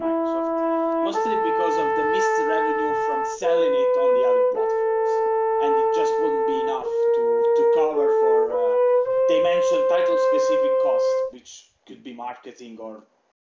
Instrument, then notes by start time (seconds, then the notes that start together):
horn
0.00 E4
1.13 A4
3.42 B4
4.55 A4
6.82 A#4
7.92 A4
8.50 B4
9.05 C5